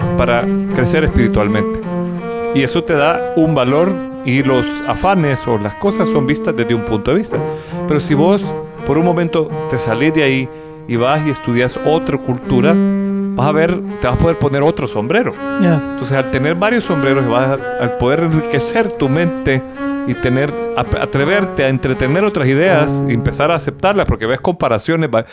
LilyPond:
\new Staff \with { instrumentName = "double bass" } { \time 4/4 \tempo 4 = 82 f8 g8 f8 g8 a8 f8 ais4 | b4 c'4 d'4 dis'4 | a4 ais4 dis8 f8 g8 dis8 | ais4 dis2 dis'4 |
c'4 g2 gis4~ | gis4 cis'4 c'4 cis'4 | b4 ais4 c'4 cis'8 f'8 | ais8 gis8 fis4 gis4 cis4 | }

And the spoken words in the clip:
para crecer espiritualmente. Y eso te da un valor y los afanes o las cosas son vistas desde un punto de vista. Pero si vos por un momento te salís de ahí y vas y estudias otra cultura, vas a ver, te vas a poder poner otro sombrero. Yeah. Entonces, al tener varios sombreros, vas a- al poder enriquecer tu mente y tener, atreverte a entretener otras ideas y empezar a aceptarlas, porque ves comparaciones